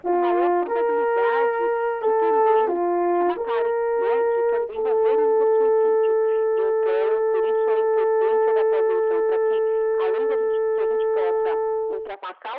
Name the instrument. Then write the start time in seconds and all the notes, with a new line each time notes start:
horn
0.03 F4
0.67 A#4
2.01 A4
2.68 F4
3.36 A#4
4.74 A4